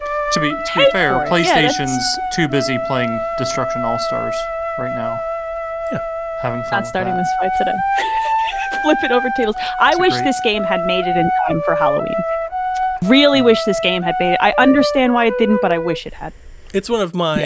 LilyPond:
\new Staff \with { instrumentName = "flute" } { \time 4/4 \tempo 4 = 120 d''4 e''4 fis''8 e''8 fis''4~ | fis''4 e''2.~ | e''1~ | e''2 fis''4. g''8 |
a''4 g''2 fis''4~ | fis''4 e''4 fis''4 d''4 | e''4 fis''4 e''2 | fis''4 d''4 cis''8 b'4. | }